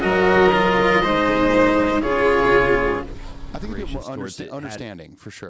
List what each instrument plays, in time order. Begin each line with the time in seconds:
0.00 bassoon F#3, cello F#4, violin A#4, oboe D#5
0.52 cello F4
1.01 bassoon G#3, cello D#4, violin C5
2.02 bassoon C#3, cello F4, violin G#4, oboe C#5